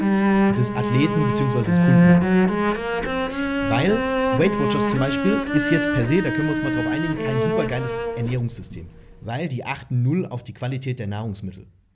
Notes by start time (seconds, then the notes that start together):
0.00 G3
0.54 G#3
1.66 F3
2.21 F#3
2.48 G#3
2.75 A#3
3.05 C4
3.30 C#4
3.89 C4
4.41 G#3
4.96 C#4
5.46 D4
6.06 D#4
7.16 A3
7.69 A#3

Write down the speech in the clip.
des Athleten bzw. des Kunden an. Weil Weight Watchers zum Beispiel ist jetzt per se, da können wir uns mal drauf einigen, kein supergeiles Ernährungssystem, weil die achten null auf die Qualität der Nahrungsmittel.